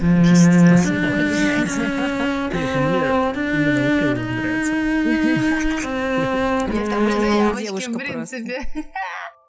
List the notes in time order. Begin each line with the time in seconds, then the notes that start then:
0.00 F3
0.84 D4
1.66 C#4
2.53 C4
3.34 D4
4.16 D#4
5.83 C4
6.71 G#3